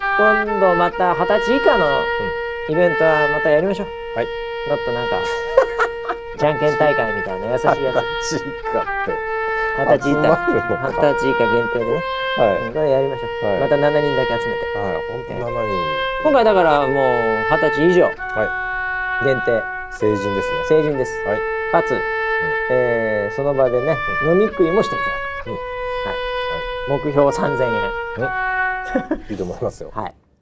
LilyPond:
\new Staff \with { instrumentName = "oboe" } { \time 4/4 \tempo 4 = 66 g'8 a'8 ais'2 a'4 | ais'2. a'4 | ais'4. a'16 g'16 a'4 f'4 | ais'4 c''4 ais'2~ |
ais'4 c''4 ais'8 a'4. | fis'2 b'4 a'4~ | a'2 d''4 cis''4 | b'2 ais'4 fis'4 | }